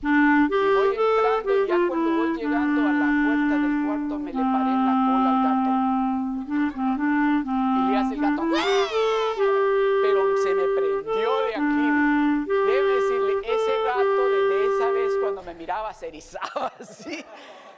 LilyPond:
\new Staff \with { instrumentName = "clarinet" } { \time 4/4 \tempo 4 = 125 d'4 g'4 a'4 g'8 f'8 | e'4 d'2.~ | d'4 c'2.~ | c'4. d'8 c'8 d'4 c'8~ |
c'4 d'8 e'8 g'8 a'4 g'8~ | g'2. a'4 | d'2 g'2 | a'4 g'2. | }